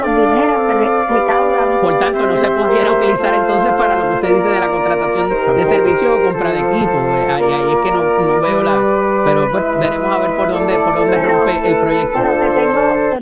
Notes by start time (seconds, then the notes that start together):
0.00 D4 A4 D5 F5
0.55 C4
1.07 B3 G4
2.12 C4 C5 E5
2.66 A#3
3.16 A3 F4 F5
4.22 A#3 A#4 D5
5.29 D#3 G4 C5
6.33 F3 F4 A4
7.37 A#3 A#4 D5
8.42 G3 G4 B4
9.50 G#3 E4 E5
10.52 A3 A4 D5
11.07 C5
11.63 B4
12.13 D3 F4 C5
12.63 D4